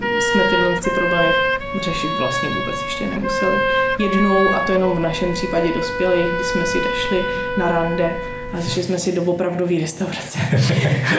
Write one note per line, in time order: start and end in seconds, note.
0.01 0.81 A#4
0.83 1.59 C5
1.59 3.19 C#5
3.22 3.98 C5
3.98 4.78 C#5
4.82 8.78 B4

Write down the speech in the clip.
jsme tyhle ty problémy řešit vlastně vůbec ještě nemuseli. Jednou, a to jenom v našem případě dospělých, kdy jsme si došli na rande, a zašli jsme si do opravdové restaurace.